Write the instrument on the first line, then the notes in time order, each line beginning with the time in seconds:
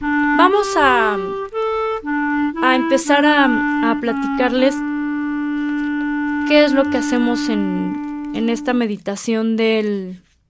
clarinet
0.01 D4
0.49 G4
1.51 A4
2.02 D4
2.52 E4
3.03 D4
4.03 C#4
4.54 D4